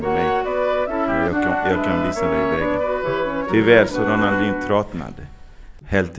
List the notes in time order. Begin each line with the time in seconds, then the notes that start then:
0.00 A#3 F#4 C#5 F#5
0.44 B3 B4 D5
0.86 C#4 E4 A4 E5
1.07 G4
1.29 D4 F#4 F#5
1.71 G#3 B4 E5
2.14 A#3 C#4 C#5
2.57 B3 D4 D5
2.79 F#4 B4
3.02 E3 G4 C#5
3.25 C#4
3.46 F#3 F#4 A#4
3.67 E4
3.88 B2 D4 F#4 B4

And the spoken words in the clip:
mig. Eh, jag kan, jag kan visa dig vägen. Tyvärr så Ronaldinho tröttnade. Helt